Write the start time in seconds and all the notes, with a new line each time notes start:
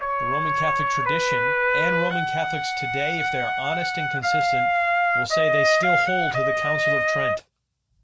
0.00 C#5
1.05 B4
2.10 F#5
4.22 F5
5.30 D#5
5.82 F5
6.06 F#5
6.33 D#5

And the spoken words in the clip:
the Roman Catholic tradition and Roman Catholics today, if they are honest and consistent, will say they still hold to the Council of Trent.